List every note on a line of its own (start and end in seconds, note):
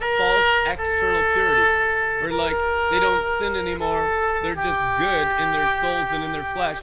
0.00 0.73 A#4
0.77 2.29 A4
2.30 3.79 A#4
3.79 4.55 A4
4.55 6.81 G4